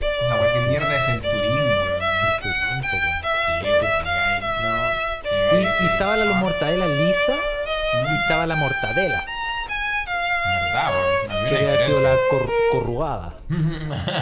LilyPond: \new Staff \with { instrumentName = "violin" } { \time 4/4 \tempo 4 = 149 d''2 e''4 d''4~ | d''4 e''4 fis''4 g''4 | e''4 d''8 e''8 f''4 e''4~ | e''4 d''4 e''4 f''4 |
d''2. dis''4 | f''4 g''2 ais''4 | gis''4 f''2 cis''4 | dis''4 d''8 c''4. ais'4 | }